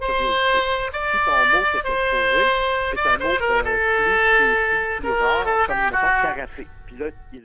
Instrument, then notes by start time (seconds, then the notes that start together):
oboe
0.00 C5
0.93 D5
1.83 C5
2.95 D5
3.19 C5
3.39 A#4
3.64 A4
5.03 A#4
5.45 A4
5.68 G4
5.92 F#4